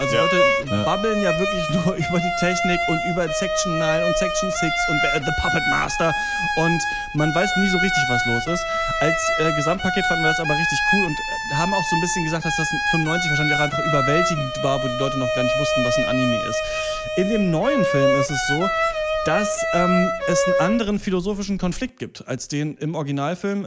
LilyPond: \new Staff \with { instrumentName = "violin" } { \time 4/4 \tempo 4 = 92 cis''4 dis''2 f''4~ | f''4 dis''2 f''4 | fis''4 gis''2 fis''4~ | fis''4 e''2 fis''4 |
gis''4 a''2 gis''4 | fis''4 e''4 dis''2~ | dis''2. cis''4 | fis''8 e''8 dis''4 e''4 cis''4 | }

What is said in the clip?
Also ja. Leute ja. babbeln ja wirklich nur über die Technik und über Section 9 und Section 6 und The Puppet Master und man weiß nie so richtig, was los ist. Als äh, Gesamtpaket fanden wir das aber richtig cool und äh, haben auch so ein bisschen gesagt, dass das 95 wahrscheinlich auch einfach überwältigend war, wo die Leute noch gar nicht wussten, was ein Anime ist. In dem neuen Film ist es so, dass ähm, es einen anderen philosophischen Konflikt gibt als den im Originalfilm.